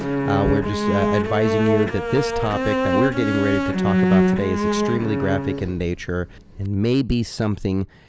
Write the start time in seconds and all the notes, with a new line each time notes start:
0.00 C#3
0.62 G#3
1.25 A3
1.88 A#3
2.51 C4
3.12 C#4
3.74 F#3
4.38 G#3
5.01 C#3